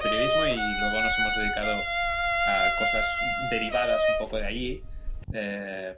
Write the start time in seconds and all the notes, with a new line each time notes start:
0.00 D#5
0.56 F#5
1.61 F5
3.71 D#5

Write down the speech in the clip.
periodismo y luego nos hemos dedicado a cosas derivadas un poco de allí, eh,